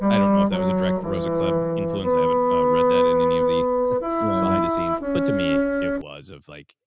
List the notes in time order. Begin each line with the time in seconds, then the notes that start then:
0.00 G3
0.50 F#3
1.02 E3
2.01 B3
4.00 E4
5.00 C#4